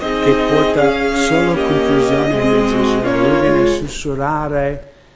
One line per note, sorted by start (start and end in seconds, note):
0.00 0.77 C4
0.00 0.78 D#4
0.00 1.54 G#4
0.00 0.76 D#5
0.77 2.28 C#4
0.77 1.53 C#4
0.77 1.53 F5
1.53 2.29 A#3
1.53 2.30 G4
1.53 3.04 D#5
2.31 3.05 G#3
2.31 3.03 C4
2.31 2.69 G#4
2.70 3.02 F#4
3.02 3.43 A#3
3.02 3.41 C#4
3.02 3.78 F4
3.02 3.80 C#5
3.44 3.83 G#3
3.44 3.81 F4